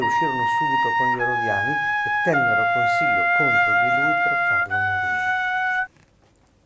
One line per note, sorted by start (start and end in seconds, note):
0.00 1.18 A#5
1.19 2.32 G#5
2.32 4.67 F5
4.69 5.87 F#5